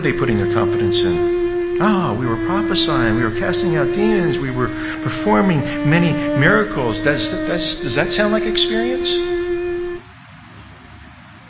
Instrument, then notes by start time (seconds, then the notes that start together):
viola
0.00 F4
2.21 E4
3.32 F4
4.46 D#4
5.57 D4
6.63 D#4
7.77 F4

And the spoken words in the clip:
they putting their confidence in? Ah, we were prophesying, we were casting out demons, we were performing many miracles. Does, does that sound like experience?